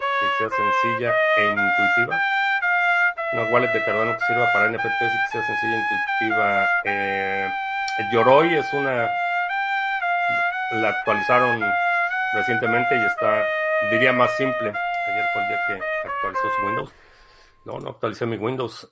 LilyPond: \new Staff \with { instrumentName = "trumpet" } { \time 4/4 \tempo 4 = 114 cis''4 c''4 dis''4 f''4 | g''4 f''4 e''2 | f''4 g''4 gis''4. g''8 | f''4 g''2.~ |
g''4 f''4 g''4 f''4 | fis''4 gis''4 f''4 fis''4 | f''4 dis''2. | f''2 dis''8 cis''8 c''4 | }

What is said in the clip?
y sea sencilla e intuitiva? Una wallet de Cardano que sirva para NFTs y que sea sencilla e intuitiva. Eh, Yoroi es una... La actualizaron recientemente y está, diría, más simple. Ayer fue el día que actualizó su Windows. No, no actualicé mi Windows.